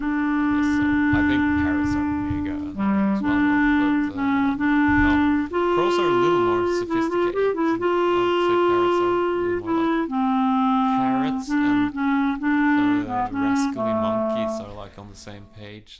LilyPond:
\new Staff \with { instrumentName = "clarinet" } { \time 4/4 \tempo 4 = 131 d'1~ | d'2 g4 d'4~ | d'4 cis'4 d'2 | f'2. e'8 f'8 |
g'8 e'8 f'2.~ | f'4 e'4 c'2~ | c'4 d'4 cis'4 d'4~ | d'8 b8 cis'4 a2 | }